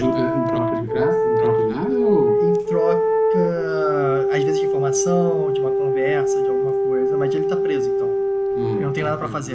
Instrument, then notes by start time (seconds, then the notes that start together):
horn
0.00 E4
0.87 A4
1.78 G#4
2.64 A4
3.55 G4